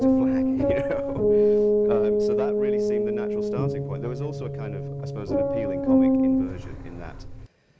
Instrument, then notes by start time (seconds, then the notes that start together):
tuba
0.00 C4
0.59 C#4
1.17 G#3
3.56 C#3
5.30 C#4
5.86 C4